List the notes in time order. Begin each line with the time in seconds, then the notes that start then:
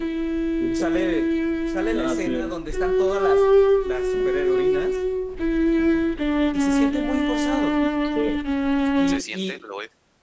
0.00 E4
2.72 F#4
3.09 G4
3.81 F#4
5.38 E4
6.19 D4
6.54 C#4
6.91 D4
8.44 C#4